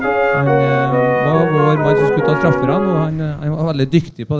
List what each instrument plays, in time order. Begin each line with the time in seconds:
0.00 tuba C#4, trombone G#4, horn C#5, trumpet F5
0.45 tuba A#3, trombone F#4, trumpet F#5
0.89 tuba B3, horn B4, trumpet D#5
1.30 tuba F#3, horn A#4, trumpet C#5
1.56 trombone F4
1.75 tuba G#3, trombone D#4, horn G#4, trumpet B4
1.99 trombone C#4
2.08 trombone B3
2.18 tuba A#3, trombone C#4, horn F#4, trumpet A#4
2.43 tuba B3
2.62 tuba C#4, trumpet G#4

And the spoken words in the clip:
han var vår mann som skulle ta strafferne, og han, eh, han var veldig dyktig på